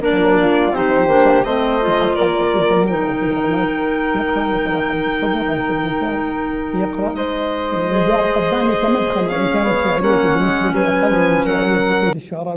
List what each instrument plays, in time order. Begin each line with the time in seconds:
0.00 bassoon A#3, clarinet D4, flute A#4, violin D5
0.39 flute F4
0.71 bassoon C4, clarinet D#4, flute G4, violin C5
1.07 bassoon A#3, clarinet D4
1.43 bassoon A3, clarinet C4, flute C5, violin D#5
1.80 clarinet F4
2.14 bassoon A#3, flute A#4, violin D5
2.86 bassoon D#3, clarinet D#4, violin G5
7.15 bassoon G#3, flute C5, violin D#5
7.89 clarinet G#4
9.28 bassoon C#4, flute C#5, violin F5
9.62 bassoon B3
9.99 bassoon A#3, clarinet C#4, violin F#5
10.37 bassoon G#3
10.72 bassoon F#3, flute B4, violin G#5
11.09 bassoon F3
11.44 bassoon F#3, flute A#4, violin F#5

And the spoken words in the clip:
كان لا يريد قراءة عمل صعب. معقد أو فيه غموض أو فيه إرماز يقرأ لصلاح عبد الصبور على سبيل المثال يقرأ لنزار قباني كمدخل وإن كانت شاعريته بالنسبة لي أقل من شاعرية بقية الشعراء